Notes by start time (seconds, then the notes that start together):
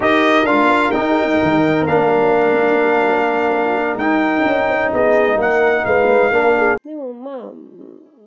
0.00 D#4 G4 A#4 D#5
0.43 D4 F4 F5
0.91 D#4 G5
1.42 D#3
1.86 A#3 D4 F5
3.97 D#4 G5
4.45 C#4
4.92 B3 G#4 D#5
5.37 A#3 A#4 F#5
5.85 G#3 B4 F5
6.31 A#3 D4 A#4
6.57 G#4